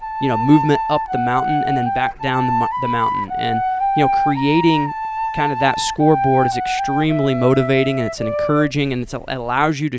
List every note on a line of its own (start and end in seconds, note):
0.00 1.06 A5
1.06 1.85 F#5
1.85 2.12 G5
2.18 2.70 A5
2.70 3.25 B5
3.28 3.79 F#5
3.79 4.34 G5
4.34 4.87 A#5
4.87 5.96 A5
5.98 6.52 G5
6.52 6.77 F#5
6.77 7.05 G5
7.08 8.17 E5
8.17 8.72 D5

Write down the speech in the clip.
you know movement up the mountain and then back down the, the mountain. And you know creating kind of that scoreboard is extremely motivating and it's encouraging and it allows you to